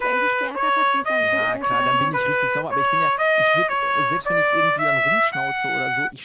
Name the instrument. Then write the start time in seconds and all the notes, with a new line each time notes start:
trumpet
0.00 B4
0.55 C#5
1.05 D#5
1.61 C#5
2.12 B4
2.69 C#5
3.18 D#5
3.68 C#5
4.25 D5
4.78 E5
5.32 F#5